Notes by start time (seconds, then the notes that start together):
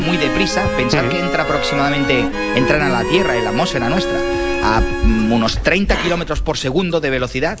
0.00 C4 D#4 D#5 G#5
0.47 G#3 G#4 C5
0.93 C#4 C#5 F5
1.39 B3
1.83 A#3 C#4 F#5
2.30 G#3 D#4 B4 G#5
2.57 F4
2.78 F#3 F#4 A#4 A#5
3.01 G#3 B4
3.25 A#3 C#5
3.47 B3
3.67 C#4 F4 G#5